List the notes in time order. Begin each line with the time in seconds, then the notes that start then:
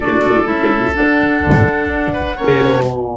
0.00 D4 F#4 A4 D5
0.44 C#4 E4 E5
0.95 D4 F#5
1.41 D3
1.87 D4
2.12 B4
2.36 A#3 C#4 C#5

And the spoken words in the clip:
los riquelmistas. Pero...